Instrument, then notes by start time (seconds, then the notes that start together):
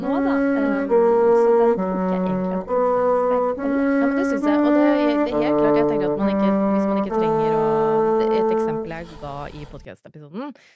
bassoon
0.00 C#4
0.88 A#3
1.76 F#3
2.66 B3
3.56 C#4
4.40 D4
5.30 D3
6.18 G3
7.09 A3